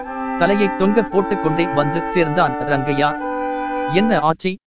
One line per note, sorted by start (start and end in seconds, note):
0.00 0.53 C4
0.00 1.10 C4
0.00 1.10 G4
0.00 1.08 A5
0.59 1.11 D4
1.09 2.14 C#4
1.09 2.16 E4
1.09 3.19 A4
1.09 2.14 G5
2.14 3.19 D4
2.14 4.23 D4
2.14 3.19 F#5
3.19 4.23 B3
3.19 4.23 B4
3.19 4.23 G5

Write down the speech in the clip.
தலையை தொங்க போட்டுக்கொண்டே வந்து சேர்ந்தான் ரங்கையா. என்ன ஆச்சி?